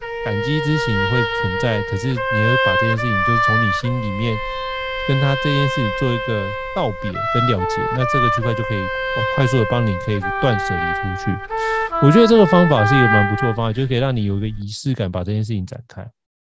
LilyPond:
\new Staff \with { instrumentName = "oboe" } { \time 4/4 \tempo 4 = 141 ais'1~ | ais'4 c''2 d''4~ | d''4 c''2.~ | c''1~ |
c''8. e''4 a'4 d''4 c''16~ | c''1 | g'2. a'4 | e'4 a'4 g'2 | }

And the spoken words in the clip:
感激之情会存在，可是你要把这件事情就是从你心里面跟他这件事情做一个。道别跟了结，那这个区块就可以快速的帮你可以断舍离出去。我觉得这个方法是一个蛮不错的方法，就可以让你有一个仪式感，把这件事情展开。